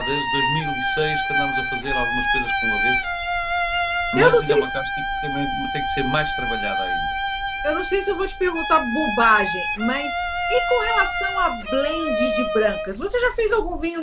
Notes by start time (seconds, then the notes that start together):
0.00 A#5
0.60 G5
1.85 G#5
2.45 G5
3.03 F5
4.26 G5
8.54 G#5
9.79 F5
11.65 D#5